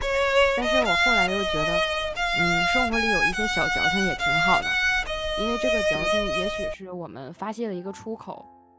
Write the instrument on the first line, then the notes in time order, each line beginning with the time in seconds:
violin
0.01 C#5
0.62 D#5
0.85 F5
1.27 D#5
2.15 F5
2.93 G#5
3.32 F#5
4.19 F5
4.62 F#5
5.06 D#5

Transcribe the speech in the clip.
但是我后来又觉得，嗯，生活里有一些小矫情也挺好的，因为这个矫情也许是我们发泄的一个出口，